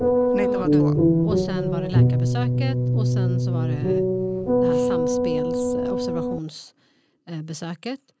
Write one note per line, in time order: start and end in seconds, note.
0.00 0.64 B3
0.64 0.96 D3
0.97 1.29 E3
1.29 1.93 F#3
1.93 3.82 B2
3.82 4.46 F#3
4.46 6.38 B3